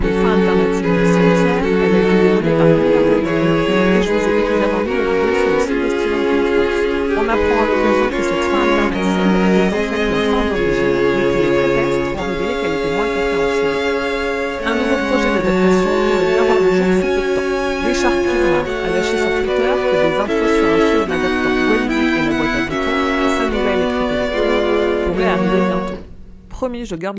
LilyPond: <<
  \new Staff \with { instrumentName = "violin" } { \time 4/4 \tempo 4 = 74 a'4 b'4 a'4 gis'4 | cis''4 b'4 ais'4 gis'4~ | gis'4 b'4 cis''4 dis''4~ | dis''4 cis''2 f''4~ |
f''2 fis''4 a''4~ | a''4 gis''2 fis''4 | d''4 e''4 fis''4 g''8 fis''8 | e''4 d''2 cis''4 | }
  \new Staff \with { instrumentName = "violin" } { \time 4/4 fis'4 gis'4 fis'4 b4 | gis'2 fis'4 f'4~ | f'8. g'16 gis'8 fis'8 f'4 ais'4 | gis'2. cis''4~ |
cis''1~ | cis''1 | b'4 a'4 fis'4 e'4 | fis'2 f'4 fis'4 | }
  \new Staff \with { instrumentName = "viola" } { \time 4/4 cis'2~ cis'8 dis'8 e'4~ | e'4 dis'4 cis'2~ | cis'4 dis'4 cis'2 | c'4 f'2 gis'4~ |
gis'2 cis'4 fis'4~ | fis'2 f'4 fis'4~ | fis'4 e'4 b2 | cis'4 b4 gis4 ais4 | }
  \new Staff \with { instrumentName = "cello" } { \time 4/4 fis4 f4 fis4 e8 dis8 | e8 fis8 gis4 ais8 b8 cis'4~ | cis'4 gis4 ais8 gis8 fis4 | gis4 cis2 cis'4~ |
cis'2 a8 gis8 fis8 gis8 | a8 fis8 cis'4. b8 a4 | b4 cis'4 dis'4 e'4 | ais4 b2 fis4 | }
>>